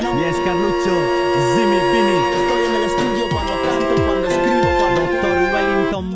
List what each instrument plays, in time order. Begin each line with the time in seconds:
0.00 cello A#3, viola F4, violin C#5 A#5
3.39 cello E4, viola G4, violin C5
4.25 viola F4, cello F4, violin A5
5.10 violin G5
5.49 cello E4, viola G4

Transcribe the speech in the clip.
¿no? Yes, Carlucho. Zimmy, Bini. Estoy en el estudio cuando canto, cuando escribo, cuando Doctor Wellington